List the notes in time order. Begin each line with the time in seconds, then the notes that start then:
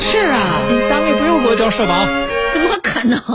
0.00 G#3 G#4 C5 D#5
1.82 C#4 C#5 F5
2.28 A#3 A#4 G5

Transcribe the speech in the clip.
是啊，你单位不用给我交社保，怎么可能